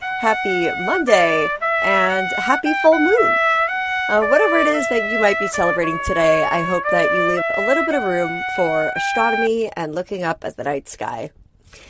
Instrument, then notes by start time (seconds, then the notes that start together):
trumpet
0.01 F#5
1.06 D5
1.61 E5
2.09 F#5
2.64 G5
2.91 F#5
3.17 E5
3.68 F#5
4.21 D5
4.73 E5
5.53 D5
5.82 C#5
6.83 D5
7.36 E5
7.90 F#5
8.95 G5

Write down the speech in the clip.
Happy Monday. And happy full moon. Uh, whatever it is that you might be celebrating today, I hope that you leave a little bit of room for astronomy and looking up at the night sky.